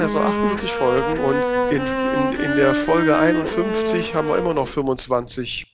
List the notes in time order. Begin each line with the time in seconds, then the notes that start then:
0.00 G#3
0.59 A#3
1.16 B3
1.77 C4
2.36 D4
2.85 D#4
3.51 A3
4.05 A#3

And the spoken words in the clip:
jetzt noch 48 Folgen und in, in, in der Folge 51 haben wir immer noch 25